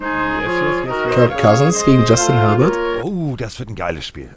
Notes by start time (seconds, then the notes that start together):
0.00 G#3 D#4 G#4 C5
0.44 F3 F4 C#5
0.85 D#3 F#4 A#4 D#5
1.07 C5
1.28 C#3 G#4 C#5 F5
1.72 G#3 C5 D#5
2.15 A3 F4 F5
2.58 A#3 A#4 C#5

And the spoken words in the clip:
Yes, yes, yes, yes, Kirk yes. Cousins gegen Justin Herbert. Oh, das wird ein geiles Spiel.